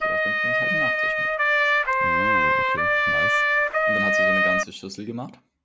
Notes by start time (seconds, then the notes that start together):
0.00 D#5
1.38 D5
1.86 C5
2.77 D5
3.73 D#5